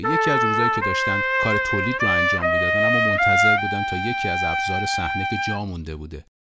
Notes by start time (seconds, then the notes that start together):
0.03 A4
0.81 C5
1.99 D5
2.41 D#5
3.17 F5
3.57 G5